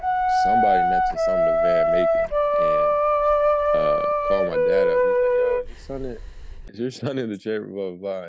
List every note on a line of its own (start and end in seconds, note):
0.00 1.13 F#5
1.14 2.27 E5
2.30 4.51 D5
4.51 5.64 B4